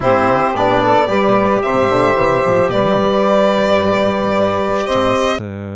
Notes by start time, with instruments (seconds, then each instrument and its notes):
0.00 bassoon C4, trombone E4, saxophone G4, violin C5
0.56 bassoon B3, trombone D4, violin D5
0.82 saxophone A4
1.06 bassoon G3, trombone G4, saxophone B4
1.61 bassoon C3, saxophone C5, violin E5
1.89 bassoon D3
2.14 bassoon E3
2.44 bassoon F3
2.70 bassoon G3, saxophone B4, violin D5
4.85 bassoon C4, saxophone C5, violin D#5